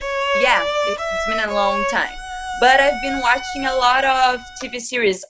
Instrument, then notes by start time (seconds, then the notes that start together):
violin
0.00 C#5
0.48 D5
0.98 E5
1.49 C#5
1.95 F#5